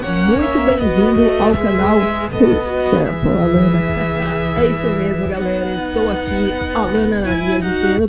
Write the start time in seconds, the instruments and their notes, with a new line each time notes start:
0.00 cello A#3, viola C#4, violin C#5 F#5
0.41 violin E5
0.76 cello B3, viola F#4, violin B4 D#5
1.15 cello A3
1.52 cello G#3, viola G#4, violin E5
2.31 cello B3, viola A4, violin D#5
2.65 viola F#4
3.04 cello E3, viola G#4, violin E5
5.32 cello B3, viola D#4, violin F#5
7.23 viola E4, cello E4, violin G#5
7.60 cello D#4, viola F#4, violin F#5